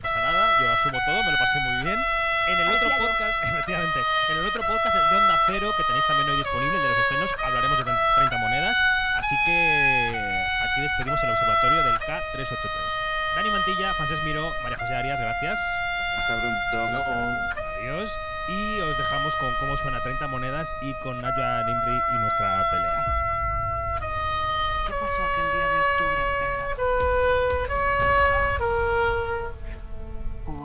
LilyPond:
\new Staff \with { instrumentName = "oboe" } { \time 4/4 \tempo 4 = 65 e''4 fis''4 e''2 | dis''4 e''4 dis''4 cis''4 | dis''8 e''8 fis''4 gis''4 fis''4 | e''4 dis''2. |
f''2. dis''4~ | dis''2. e''4~ | e''2 dis''4 cis''4~ | cis''4 b'4 cis''4 ais'4 | }